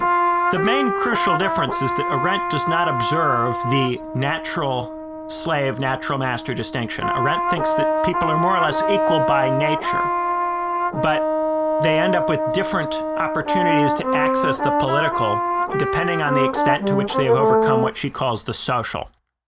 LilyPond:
\new Staff \with { instrumentName = "trombone" } { \time 4/4 \tempo 4 = 107 f'4 g'4 f'8 e'8 f'4~ | f'2. dis'4~ | dis'1~ | dis'8 f'4 dis'4 f'4 dis'8~ |
dis'4. f'2 dis'8~ | dis'1 | d'4 c'4 d'8 e'8 f'4 | g'4 c'8 d'8 g8 c'16 ais16 a4 | }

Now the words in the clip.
the main crucial difference is that Arendt does not observe the natural slave, natural master distinction. Arendt thinks that people are more or less equal by nature, but they end up with different opportunities to access the political depending on the extent to which they have overcome what she calls the social.